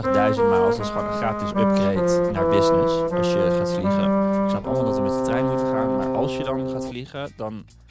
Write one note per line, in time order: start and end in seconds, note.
0.02 0.36 C4
0.36 0.74 A#3
0.79 1.53 G#3
1.53 1.92 G3
1.94 2.33 F3
2.33 3.09 E3
3.09 3.82 F3
3.82 4.59 G3
4.63 6.92 C3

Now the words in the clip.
40.000 maals. Dat is gewoon een gratis upgrade naar business als je gaat vliegen. Ik snap allemaal dat we met de trein moeten gaan. Maar als je dan gaat vliegen, dan